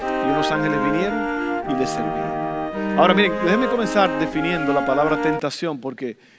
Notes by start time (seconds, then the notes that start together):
0.00 C4 D#4 G4 D#5
0.30 A#3
0.52 G#3 C5 F5
1.06 A#3 D4 A#4
1.36 F4
1.61 D#3 A#3 G4 D#5
2.71 G3 D#4 A#4
3.24 G#3 G#4 C5
3.51 A#3
3.76 C4 D#4 G#4
4.32 C#4 F5
4.85 A#3 D4 A#4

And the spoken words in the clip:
y unos ángeles vinieron y le servían. Ahora miren, déjenme comenzar definiendo la palabra tentación porque